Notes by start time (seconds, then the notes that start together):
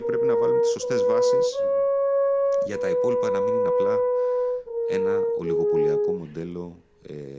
0.00 A#4
0.80 B4
1.52 C#5
2.70 B4
4.66 A#4
5.42 G#4